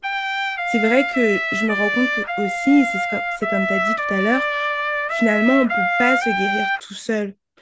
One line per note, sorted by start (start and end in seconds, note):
0.02 0.57 G5
0.57 1.13 F5
1.13 1.68 E5
1.68 2.25 D5
2.27 3.40 F5
3.41 3.97 E5
3.97 5.09 D5
5.09 5.65 E5
5.69 6.21 F5
6.21 6.78 G5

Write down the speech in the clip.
c'est vrai que je me rends compte aussi, c'est ce comme, tu as dit tout à l'heure, finalement, on ne peut pas se guérir tout seul.